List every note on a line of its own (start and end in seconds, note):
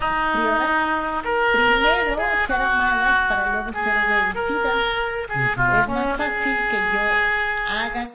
0.00 1.23 D#4
1.24 2.17 A#4
2.17 2.48 G#4
2.48 3.71 F#4
3.73 4.34 G#4
4.34 5.27 A#4
5.29 5.56 G#4
5.56 5.86 F4
5.86 6.17 C#4
6.18 8.04 G#4